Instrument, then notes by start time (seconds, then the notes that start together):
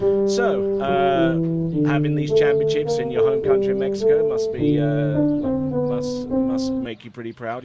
tuba
0.00 G3
0.86 F#3
1.15 E3
1.72 D3
2.29 A3
2.85 A#3
3.14 A3
3.43 G3
4.00 A3
4.58 D3
5.14 D4
5.43 C4
5.71 B3
6.30 C4